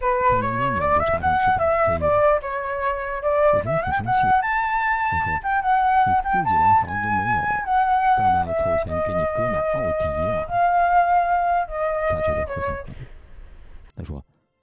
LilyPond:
\new Staff \with { instrumentName = "flute" } { \time 4/4 \tempo 4 = 149 b'4 cis''4 d''8 e''8 fis''4 | e''4 d''4 cis''2 | d''4 e''8 fis''16 g''16 fis''4 a''4~ | a''4. g''8 fis''4. g''8 |
a''4 gis''2 fis''4~ | fis''4 e''4 dis''2~ | dis''2 f''2~ | f''4 dis''2 cis''4 | }